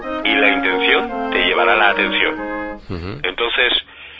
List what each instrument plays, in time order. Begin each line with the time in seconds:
0.00 bassoon C4, clarinet D#4, oboe D#5, flute D#5
0.22 bassoon C#4, clarinet C#4, oboe G#4, flute F5
0.63 bassoon A#3, oboe A#4, flute F#5
1.08 bassoon A3, clarinet C4, oboe C5, flute F5
1.31 flute D#5
1.50 bassoon A#3, clarinet F4, oboe A#4, flute C#5
1.74 bassoon G#3
1.91 bassoon G3, clarinet D#4
2.17 bassoon D#3
2.36 bassoon G#3, oboe G#4, flute C5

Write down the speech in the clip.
y la intención te llevará la atención. Entonces,